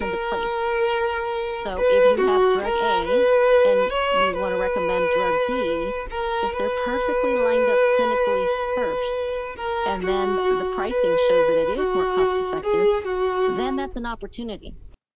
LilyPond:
\new Staff \with { instrumentName = "violin" } { \time 4/4 \tempo 4 = 138 ais'1 | b'4 fis'4 ais'4 b'4~ | b'4 cis''4 b'2~ | b'2 ais'4 b'4~ |
b'1~ | b'2 ais'4 fis'4~ | fis'4 b'2 fis'4~ | fis'4 gis'4 fis'2 | }